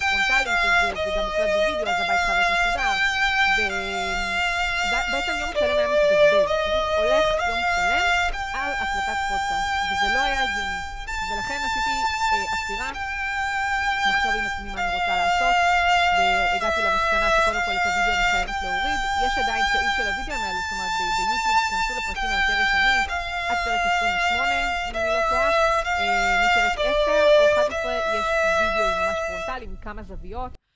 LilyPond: \new Staff \with { instrumentName = "violin" } { \time 4/4 \tempo 4 = 65 g''8 f''8 dis''4 f''4 g''4 | f''2 d''4 dis''4 | f''4 g''2. | a''2 g''2 |
f''2 e''4 f''4 | g''2 a''2 | g''4 f''2 e''4 | f''4 d''4 e''2 | }